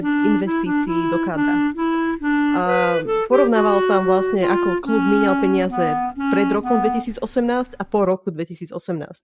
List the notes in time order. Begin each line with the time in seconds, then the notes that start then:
0.00 D4
0.44 E4
0.64 D4
0.85 E4
1.33 D4
1.74 E4
2.19 D4
2.65 B4
3.05 A4
3.29 G4
3.50 F#4
4.38 F4
4.82 C#4
5.68 B3
6.15 C#4
6.60 B3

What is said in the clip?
investícií do kádra a porovnával tam vlastne, ako klub míňal peniaze pred rokom 2018 a po roku 2018.